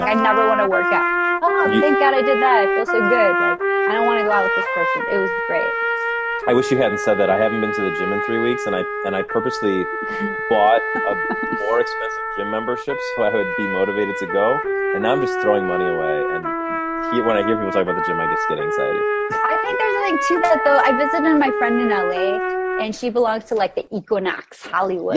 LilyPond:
\new Staff \with { instrumentName = "trumpet" } { \time 4/4 \tempo 4 = 84 c'4 f'4 g'4 gis'8 g'8 | f'4 g'8 gis'8 ais'8 c''8 ais'4~ | ais'4 gis'2.~ | gis'4 a'2.~ |
a'2 b'2 | a'8 g'8 fis'2 e'4~ | e'4 a'4 gis'4 a'8 b'8 | cis''8 a'4. gis'4 fis'4 | }